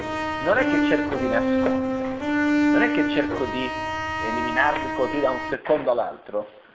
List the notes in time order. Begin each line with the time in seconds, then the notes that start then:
0.00 D#4
0.56 D4
1.13 C4
2.20 D4
3.34 D#4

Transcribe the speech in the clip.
non è che cerco di nasconderli, non è che cerco di eliminarli così da un secondo all'altro,